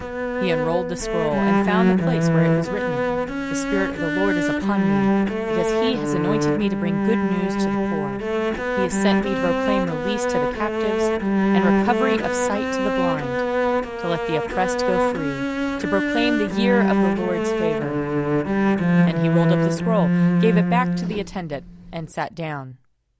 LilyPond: \new Staff \with { instrumentName = "cello" } { \time 4/4 \tempo 4 = 91 b4. a8 g8 fis8 e4 | b4 cis'4 d'4 g4 | a4 d4 g2~ | g8 a8 b8 g8 c'4 b4 |
a4 g4 a8 b8 c'4 | b4 ais4 b4 cis'4 | d'4 g4 a4 d4 | g8 f8 e4 f2 | }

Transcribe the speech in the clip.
He unrolled the scroll and found the place where it was written, The Spirit of the Lord is upon me, because he has anointed me to bring good news to the poor. He has sent me to proclaim release to the captives and recovery of sight to the blind, to let the oppressed go free, to proclaim the year of the Lord's favor. And he rolled up the scroll, gave it back to the attendant, and sat down.